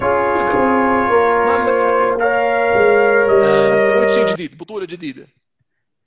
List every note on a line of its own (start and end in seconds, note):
0.00 0.54 C#4
0.00 2.18 F4
0.00 1.10 G#4
0.00 2.17 C#5
0.55 1.09 C4
1.09 2.72 A#3
1.09 1.64 A#4
1.64 2.18 C5
2.19 4.36 A#4
2.19 4.36 C#5
2.19 3.27 F5
2.74 3.26 G#3
3.26 4.35 G3
3.26 4.36 D#5